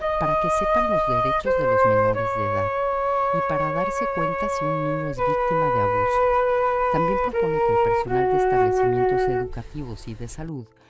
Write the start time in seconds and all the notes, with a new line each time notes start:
0.00 D#5
1.45 C5
2.14 C#5
5.17 B4
7.33 A#4
8.06 F#4